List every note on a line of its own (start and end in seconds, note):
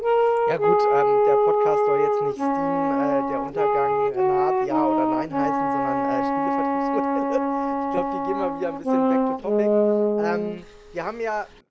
0.00 0.57 A#4
0.57 2.33 G#4
2.33 3.51 C#4
3.53 4.11 G#4
4.11 4.67 F#4
4.67 5.25 D#4
5.27 8.80 C#4
8.81 9.39 C4
9.39 10.57 G#3